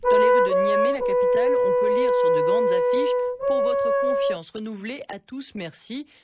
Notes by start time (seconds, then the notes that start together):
0.03 B4
0.48 C#5
0.99 B4
3.39 C#5